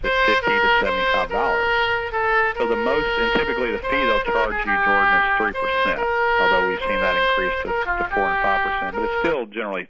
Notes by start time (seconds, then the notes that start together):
0.03 C5
0.42 A#4
0.84 C5
1.29 A#4
2.12 A4
2.55 A#4
3.82 C5
4.25 A#4
4.50 G#4
4.66 G4
5.53 C5
5.96 A#4
6.80 C5
7.66 A#4
7.85 F4
8.10 G4
8.92 A#4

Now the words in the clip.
at fifty to seventy-five dollars. So the most, and typically the fee they'll charge you, Jordan, is three percent. Although we've seen that increase to to four and five percent, but it's still generally